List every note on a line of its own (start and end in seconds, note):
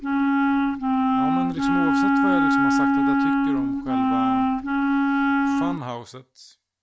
0.00 0.77 C#4
0.77 1.53 C4
1.53 3.84 C#4
3.84 4.61 C4
4.62 5.78 C#4